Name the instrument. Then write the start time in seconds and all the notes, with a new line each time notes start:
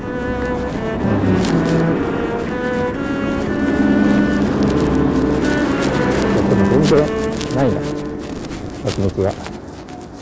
cello
0.00 B3
0.76 A3
1.01 G3
1.21 F#3
1.47 E3
1.96 A#3
2.49 B3
2.94 C#4
3.47 D4
4.47 D3
5.42 D4
5.65 C#4
5.90 B3
6.17 A3
6.39 G3
6.92 A3
7.37 D3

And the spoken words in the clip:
うん。でも全然ないな。脇道が。